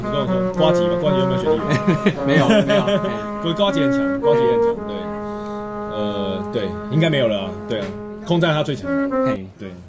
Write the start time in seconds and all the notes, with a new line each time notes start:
0.02 G#3
0.25 F#3
0.55 F3
1.04 F#3
1.43 D#3
1.57 G#3
2.14 C#3
2.66 G#3
3.66 C#4
4.21 A#3
4.74 G#3
8.82 C#4
9.10 C4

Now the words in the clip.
你跟我说，瓜吉吧，瓜吉有没有选立委？没有，没有。呱呱吉很强，瓜吉也很强。对，呃，对，应该没有了啊。对啊，空战他最强。嘿，对，